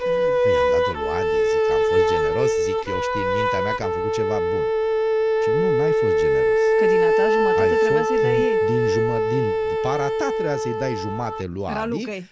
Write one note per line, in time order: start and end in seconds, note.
0.00 0.94 B4
0.94 2.85 A4
2.85 3.81 B4
3.81 11.42 A4